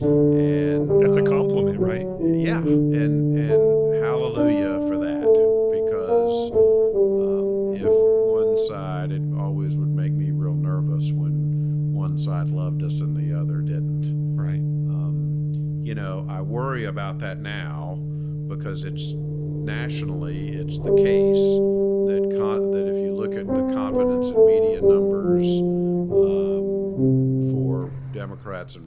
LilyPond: \new Staff \with { instrumentName = "tuba" } { \time 4/4 \tempo 4 = 69 d4 g4 fis8 e8 d4 | a4 d'4 a4 ais8 a8 | g4 a4 d2~ | d1~ |
d1~ | d1 | g2. c'8 b8 | a8 g8 f4 g4 c4 | }